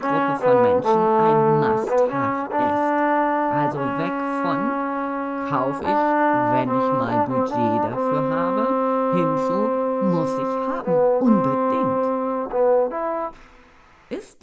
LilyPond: \new Staff \with { instrumentName = "trombone" } { \time 4/4 \tempo 4 = 144 cis'4 b4 a2~ | a8 b8 cis'4 d'2~ | d'4 cis'2.~ | cis'2 d'2 |
c'4 d'8 c'8 d'4 c'4~ | c'1~ | c'2 b4 c'4~ | c'2 b4 e'4 | }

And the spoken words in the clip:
Gruppe von Menschen ein Must-Have ist? Also weg von kaufe ich, wenn ich mal Budget dafür habe, hinzu muss ich haben, unbedingt. Ist